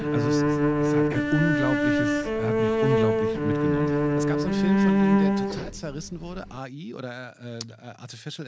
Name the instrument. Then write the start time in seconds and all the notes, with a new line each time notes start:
cello
0.00 D3
1.13 D4
2.24 A3
3.35 D3
4.46 G3